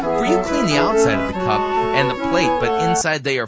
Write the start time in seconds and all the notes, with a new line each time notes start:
0.00 E3 B3 G#4 E5
0.25 F#3 A4
0.44 G#3 E4 B4
0.66 E3 D4 G#4
0.89 A3 C#4 A4
1.12 G#3 B4
1.30 F#3 F#4 C#5 A5
1.53 G#3
1.74 A3
1.96 B3
2.16 C#4 E4 G#5
2.41 B3
2.57 A3 A4
2.63 F#5